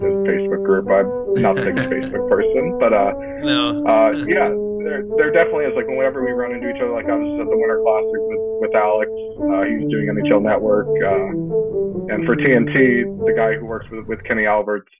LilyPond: \new Staff \with { instrumentName = "tuba" } { \time 4/4 \tempo 4 = 141 g2 b4 g4 | c'4 b8 a8 b4 cis'4 | d'2 gis2 | a2~ a8 b4 cis'8~ |
cis'8 d'4 a2~ a8~ | a2 d'4 d4 | d'8 cis'8 b8 a8 g8 e8 a8 g8 | fis8 e8 d4 g4 a4 | }